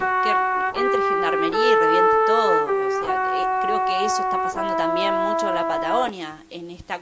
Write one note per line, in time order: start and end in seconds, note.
0.00 0.74 F#4
0.75 1.51 G4
1.53 2.66 A4
2.66 3.04 G4
3.06 4.55 F#4
4.55 6.07 E4